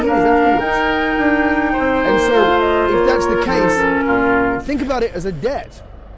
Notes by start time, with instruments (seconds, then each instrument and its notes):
0.00 bassoon A#3, clarinet D4, oboe A#4
0.07 flute F5
0.59 bassoon D#4, clarinet D#4, flute G5
1.17 bassoon D4
1.72 oboe C5
1.78 bassoon C4
2.05 bassoon A#3
2.32 bassoon A3, clarinet F4, flute F5
2.59 flute D#5
2.90 bassoon A#3, flute C#5
3.19 oboe A#4
3.46 bassoon F3, clarinet D#4, oboe A4, flute C5
3.75 clarinet C#4, flute A#4
4.06 bassoon A#2, oboe F4